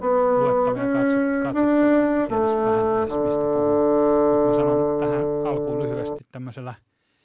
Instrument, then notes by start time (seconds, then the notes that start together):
bassoon
0.00 B3
0.75 C#4
1.53 D4
2.29 A3
3.08 D3